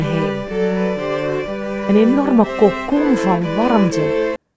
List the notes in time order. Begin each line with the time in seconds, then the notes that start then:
0.00 G3 G4 B4 D5
0.49 F#3 A4
0.75 B4
0.96 D3 G4 C5
1.20 F#4
1.46 G3 G4 B4
2.43 C4 C5 E5
2.90 B3 E4 A4 C5
3.17 A3
3.40 G#3 E4 B4 D5
3.90 A3 A4 C5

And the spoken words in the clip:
heen. Een enorme kokon van warmte,